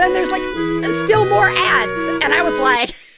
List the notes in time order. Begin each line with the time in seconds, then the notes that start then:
0.00 B3 D#4 F#4 B4
0.53 E3 E4 G#4
0.81 A#4 C#5
1.08 B2 F#4 B4 D#5
1.65 F#3 A#4 C#5
1.95 E4
2.20 G#3 D#4 G#4 B4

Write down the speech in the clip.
then there's like uh, still more ads. And I was like,